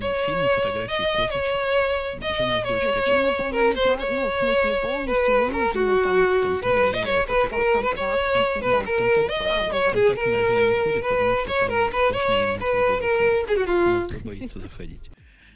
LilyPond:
\new Staff \with { instrumentName = "violin" } { \time 4/4 \tempo 4 = 136 cis''2 dis''4 cis''4~ | cis''4 dis''4 cis''2 | ais'8 c''8 cis''2~ cis''8 b'8~ | b'8 ais'8 fis'2 b'8. dis''16 |
cis''8 b'8 ais'8. b'16 cis''4. b'8 | ais'4 dis''4 cis''8 gis'8 ais'4~ | ais'4 b'4 cis''8 ais'8 b'8 cis''8~ | cis''8 b'4 ais'4 gis'16 fis'16 f'4 | }